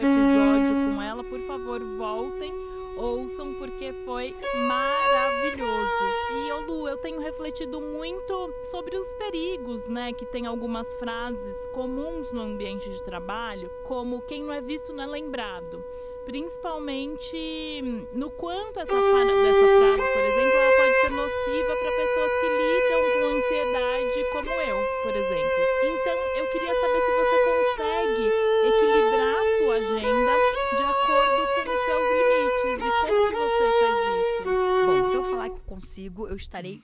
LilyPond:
\new Staff \with { instrumentName = "violin" } { \time 4/4 \tempo 4 = 54 cis'4 fis'2. | cis''4 ais'4 b'2~ | b'1~ | b'1~ |
b'4 g'4 c''4 b'4~ | b'2 c''2 | b'4 a'2 b'8 cis''8~ | cis''8 b'4 ais'16 gis'16 ais'4 fis'4 | }